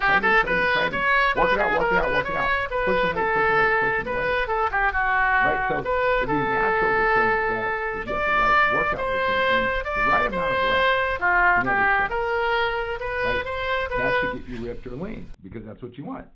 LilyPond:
\new Staff \with { instrumentName = "oboe" } { \time 4/4 \tempo 4 = 134 g'8 a'8 b'4 cis''4 b'8 gis'8 | ais'8 b'8 cis''4 b'4 a'4~ | a'4 b'4 a'8 g'8 fis'4~ | fis'4 b'4 a'2~ |
a'2 d''2 | c''2 d''4 c''4~ | c''4 f'4 g'4 ais'4~ | ais'4 b'4 c''4 b'4 | }